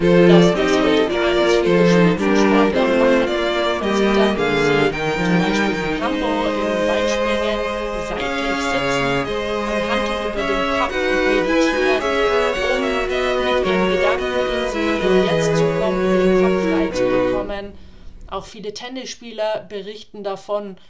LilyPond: <<
  \new Staff \with { instrumentName = "violin" } { \time 4/4 \tempo 4 = 110 c''8 d''8 dis''4 d''4 c''4 | ais'4 c''4 d''4 dis''4 | f''4 g''2 dis''4~ | dis''2. f''4~ |
f''4 dis''2 e''4 | fis''4 gis''4 e''4 fis''8 e''8 | dis''4 cis''4 dis''4 e''8 dis''8~ | dis''8 cis''2~ cis''8 b'4 | }
  \new Staff \with { instrumentName = "violin" } { \time 4/4 a'4 g'8 a'8 ais'4 a'4 | g'4 f'2 g'4 | gis'4 ais'2 c''4~ | c''2. cis''4~ |
cis''4 c''2 cis''4 | b'2 cis''2 | e''8 b'8 ais'8 cis''8 b'2~ | b'2 ais'4 fis'4 | }
  \new Staff \with { instrumentName = "viola" } { \time 4/4 f'4 dis'4 f'4. dis'8 | d'4 c'4 ais2~ | ais4 dis'2.~ | dis'4 gis'2.~ |
gis'1 | fis'4 e'8 fis'8 gis'4 fis'4~ | fis'2. e'8 fis'8 | gis'4 fis'4. e'8 dis'4 | }
  \new Staff \with { instrumentName = "cello" } { \time 4/4 f4 c'4 ais4 f4 | g4 a4 ais4 g4 | d4 dis8 f8 g8 dis8 gis4~ | gis2. cis'4 |
cis4 gis2 cis'4 | dis'4 e'8 dis'8 cis'8 b8 ais4 | b4 fis8 ais8 b8 ais8 gis8 fis8 | e4 fis2 b,4 | }
>>